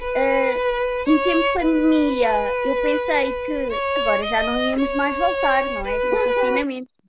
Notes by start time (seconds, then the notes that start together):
0.00 B4
1.05 C#5
1.59 B4
3.70 C#5
4.22 D#5
4.77 C#5
5.84 B4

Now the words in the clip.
Ah, em tempo de pandemia, eu pensei que agora já não íamos mais voltar, não é? Para o confinamento.